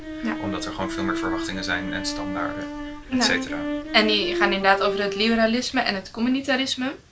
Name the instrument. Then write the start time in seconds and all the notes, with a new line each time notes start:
viola
0.00 D#4
0.80 E4
1.52 D4
3.09 C4
3.48 D4
3.84 D#4
4.19 F4
4.57 G4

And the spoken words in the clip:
Ja. Omdat er gewoon veel meer verwachtingen zijn en standaarden. et cetera. En die gaan inderdaad over het liberalisme en het communitarisme.